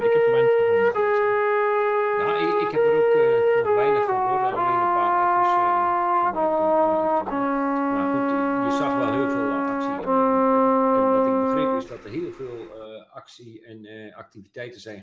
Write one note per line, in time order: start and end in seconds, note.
0.00 0.91 A#4
0.94 2.73 G#4
2.73 3.64 A#4
3.64 4.07 G#4
4.07 4.53 F#4
4.55 6.33 F4
6.33 7.24 D#4
7.30 10.02 C#4
10.03 11.85 C4